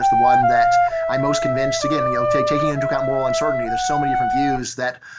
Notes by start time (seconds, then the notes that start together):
0.00 G5
0.42 F5
0.89 E5
1.80 D5
2.74 E5
3.65 F#5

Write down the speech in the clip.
It's the one that I'm most convinced. Again, you know, t- taking into account moral uncertainty. There's so many different views that